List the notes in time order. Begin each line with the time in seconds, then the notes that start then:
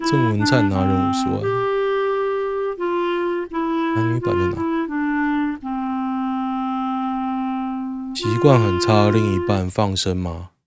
0.00 E4
0.37 D4
0.70 C4
1.40 G4
2.77 F4
3.50 E4
4.19 F4
4.53 E4
4.87 D4
5.62 C4
8.19 F4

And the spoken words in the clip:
郑文灿拿人五十万，男女版在哪？习惯很差，另一半放生吗？